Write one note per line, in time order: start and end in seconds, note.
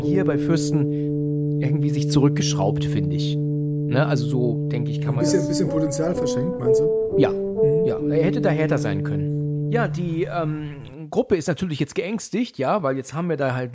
0.00 5.18 D3
5.18 5.65 D4
5.66 6.13 C#4
6.14 6.61 B3
6.63 7.10 A3
7.11 7.55 G3
7.55 7.98 A3
7.98 9.87 D3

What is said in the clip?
hier bei Fürsten irgendwie sich zurückgeschraubt, finde ich. Ne? Also so, denke ich, kann Ein man bisschen, das. ein bisschen Potenzial verschenkt, meinst du? Ja, ja, er hätte da härter sein können. Ja, die ähm, Gruppe ist natürlich jetzt geängstigt, ja, weil jetzt haben wir da halt